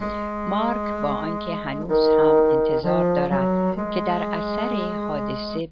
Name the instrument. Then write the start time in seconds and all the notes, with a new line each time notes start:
bassoon
0.00 G#3
1.88 D#3
2.83 F3
3.29 F#3
3.75 G#3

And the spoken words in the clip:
مارک با آنکه هنوز هم انتظار دارد که در اثر حادثه